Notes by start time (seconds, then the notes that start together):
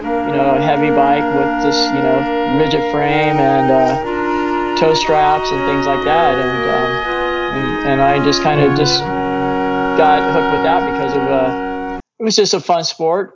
0.00 A#3 D4 A#4 F5
3.01 D#4 G5
4.02 D4 F4 A#5
5.01 D#4 F#4 D#5
5.53 C#4
6.03 B3 G#5
6.52 A#3
7.03 B3 F4
7.52 G#3 D#4
8.03 C#4 F4
8.52 C#3 C#5 F#5
8.78 B4
8.98 F#3 C#4 A#4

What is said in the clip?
you know a heavy bike with just you know rigid frame and uh, toe straps and things like that. And um, and and I just kind of just got hooked with that because of uh, it was just a fun sport.